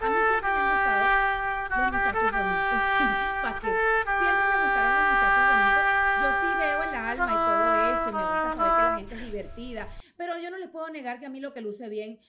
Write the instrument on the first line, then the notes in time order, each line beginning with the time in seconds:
oboe
0.00 A4
0.42 G4
1.69 F#4
1.91 G4
2.13 A4
2.32 G4
3.62 A4
4.05 G4
7.17 F4
7.27 E4
8.12 D#4
8.58 E4